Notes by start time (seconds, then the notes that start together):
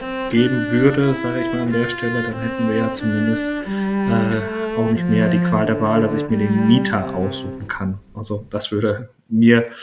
0.00 C4
0.34 D4
1.01 E4
1.70 F4
2.32 C4
2.98 D4
3.65 G3
4.33 A3
4.95 F3
5.63 D3
6.29 G3
6.94 C3